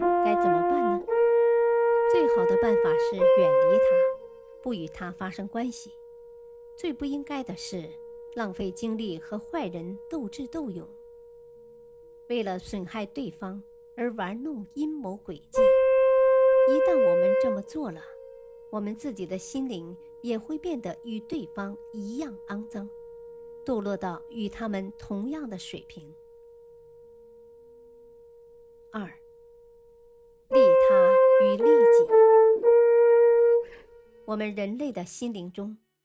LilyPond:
\new Staff \with { instrumentName = "horn" } { \time 4/4 \tempo 4 = 57 f'4 ais'2 c''4 | ais'1~ | ais'1~ | ais'2~ ais'8. c''4~ c''16~ |
c''8. ais'2.~ ais'16~ | ais'1~ | ais'1~ | ais'4 c''4 ais'8 a'8 ais'4 | }